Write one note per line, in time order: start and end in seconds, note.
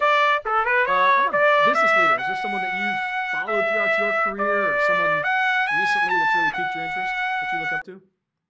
0.00 0.43 D5
0.45 0.65 A4
0.65 0.85 B4
0.85 1.29 C#5
1.32 1.74 D5
1.74 2.17 E5
2.18 3.47 F#5
3.47 4.34 E5
4.38 5.23 D5
5.23 5.67 F#5
5.67 6.09 G#5
6.09 6.52 A5
6.53 7.82 F#5